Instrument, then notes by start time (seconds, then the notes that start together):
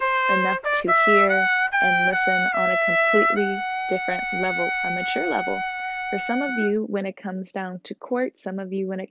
trumpet
0.00 C5
0.64 D5
0.87 E5
1.28 F#5
1.71 G5
2.12 F#5
2.53 E5
3.36 F#5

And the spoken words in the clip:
enough to hear and listen on a completely different level, a mature level. For some of you, when it comes down to court, some of you, when it